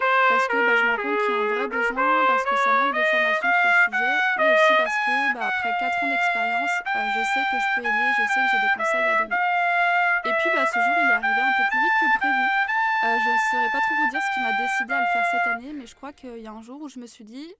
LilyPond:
\new Staff \with { instrumentName = "trumpet" } { \time 4/4 \tempo 4 = 123 c''4 ais'4 gis'4. ais'8 | c''4 cis''4 dis''4 f''4 | fis''4 dis''4 gis''4 fis''8 f''8~ | f''2 g''2 |
gis''4 g''4 e''4 f''4~ | f''4 e''4 f''4 g''4 | a''4 g''4 a''2~ | a''4 g''4. f''4. | }